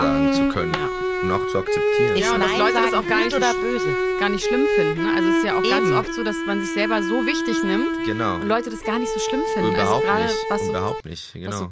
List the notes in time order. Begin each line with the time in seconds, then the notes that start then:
0.00 C#4
0.57 F#4
1.65 G#4
2.20 F#4
3.04 F4
3.31 F#4
4.41 G#4
4.97 E4
5.48 F#4
6.06 E4
8.82 A4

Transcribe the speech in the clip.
sagen zu können Ja. Auch zu akzeptieren. Ja, und dass Leute das sagen auch gar nicht oder böse? gar nicht schlimm finden. ne? Also es ist ja auch ganz Eben. oft so, dass man sich selber so wichtig nimmt Genau. und Leute das gar nicht so schlimm finden. Überhaupt also gerade nicht, was so, überhaupt nicht, was so genau.